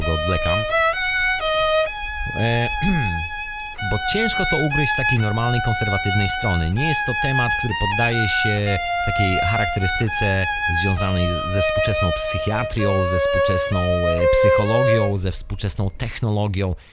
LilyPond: \new Staff \with { instrumentName = "violin" } { \time 4/4 \tempo 4 = 127 dis''4. e''8 fis''4 dis''4 | gis''1 | fis''2 gis''4 fis''4~ | fis''2~ fis''16 gis''4.~ gis''16~ |
gis''16 ais''8 gis''8 fis''4 f''4.~ f''16~ | f''8. fis''8 gis''2 dis''8.~ | dis''2. cis''4~ | cis''4 dis''4 c''4 cis''4 | }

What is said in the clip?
ogóle odwlekam. E, bo ciężko to ugryźć z takiej normalnej, konserwatywnej strony. Nie jest to temat, który poddaje się takiej charakterystyce związanej ze współczesną psychiatrią, ze współczesną e, psychologią, ze współczesną technologią.